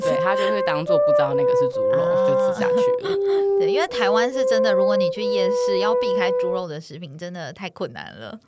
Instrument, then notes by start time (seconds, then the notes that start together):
horn
0.00 C5
0.86 D5
1.29 B4
1.72 C5
2.57 B4
3.01 G4
3.88 B4
4.31 C5
5.15 B4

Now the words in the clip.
对他就会当做不知道那个是猪肉， 啊就吃下去了。对，因为台湾是真的，如果你去夜市要避开猪肉的食品，真的太困难了。